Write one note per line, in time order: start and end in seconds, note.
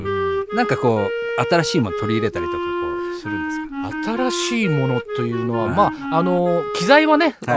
0.02 0.46 G4
0.46 0.92 G#4
0.94 1.85 A#4
1.85 2.31 G#4
2.32 3.21 F4
3.21 3.67 D#4
3.68 3.88 C#4
3.88 4.11 D#4
4.12 4.58 F4
4.60 5.05 A#4
5.05 5.28 G#4
5.29 5.50 F#4
5.50 5.72 F4
5.72 5.95 D#4
5.95 6.41 C#4
6.42 7.32 G#4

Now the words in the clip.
うん。なんかこう新しいもの取り入れたりとかこうするんですか？新しいものというのは、はい。まああの機材はね、はい。